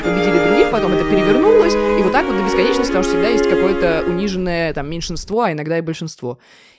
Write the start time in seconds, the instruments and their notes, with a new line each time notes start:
0.00 cello A#3, viola D4, violin G#4 F5
0.71 cello D#3, viola D#4, violin G4 D#5
1.44 cello G#3, violin G#4 B4
2.14 cello A#3, viola C#4, violin F#4 A#4
2.52 cello B3
2.87 cello C#4, violin F4 G#4